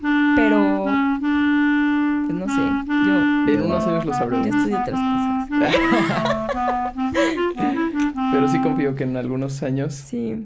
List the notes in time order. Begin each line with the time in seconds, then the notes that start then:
0.00 D4
0.81 C#4
1.19 D4
2.43 C#4
2.86 D4
3.65 A3
4.07 B3
4.28 C4
4.47 D4
4.68 B3
4.89 C4
5.47 D4
5.71 E4
6.10 A3
6.51 B3
6.94 C4
7.12 E4
7.33 F4
7.53 B3
7.73 E4
7.91 D4
8.13 C4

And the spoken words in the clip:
Pero, pues no sé, yo... En yo- unos años lo sabremos. Yo estudio otras cosas. Pero sí confío que en algunos años Sí.